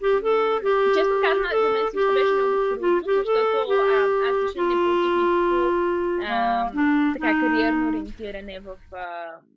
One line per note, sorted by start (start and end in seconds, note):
0.00 0.21 G4
0.21 0.61 A4
0.61 1.48 G4
1.49 1.92 A4
1.93 2.79 G4
2.79 3.01 F4
3.05 3.24 G4
3.24 3.67 A4
3.67 4.54 G4
4.55 6.26 F4
6.26 6.70 A#3
6.73 7.16 D4
7.17 8.04 D#4